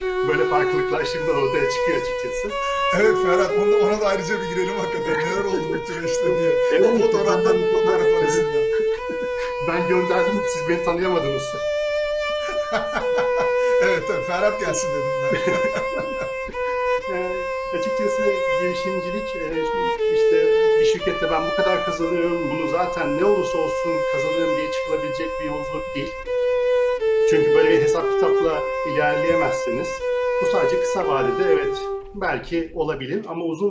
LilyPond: \new Staff \with { instrumentName = "violin" } { \time 4/4 \tempo 4 = 60 fis'4 b'4. cis''8 fis'8 gis'8 | ais'2 b'4 a'4~ | a'4 b'2 d''4~ | d''4 b'4 c''2~ |
c''8 b'8 c''2~ c''8 ais'8 | a'4 d''4 c''2~ | c''2~ c''16 b'8. a'4 | g'8 c''4. b'4 g'4 | }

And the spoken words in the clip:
Böyle farklılıklar şimdi ortaya çıkıyor açıkçası. Evet Ferhat ona, ona da ayrıca bir girelim hakikaten. Neler oldu bu süreçte diye. Evet, o fotoğrafla bu fotoğraf arasında. ben gönderdim siz beni tanıyamadınız. evet tabii Ferhat gelsin dedim ben. e, açıkçası girişimcilik e, işte bir şirkette ben bu kadar kazanıyorum, bunu zaten ne olursa olsun kazanırım diye çıkılabilecek bir yolculuk değil. Çünkü böyle bir hesap kitapla ilerleyemezseniz bu sadece kısa vadede evet belki olabilir ama uzun